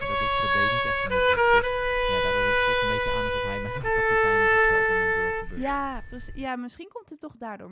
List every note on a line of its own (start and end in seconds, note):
0.00 1.09 C#5
1.10 1.36 B4
1.36 1.62 A#4
1.62 3.80 B4
3.83 5.47 A4